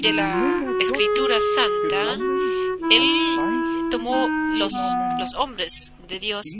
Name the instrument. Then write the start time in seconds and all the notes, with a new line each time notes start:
clarinet
0.00 D#4
0.29 F4
0.63 F#4
0.94 G#4
2.16 F#4
2.78 E4
4.08 D#4
4.69 B3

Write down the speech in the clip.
de la Escritura Santa, él tomó los, los hombres de Dios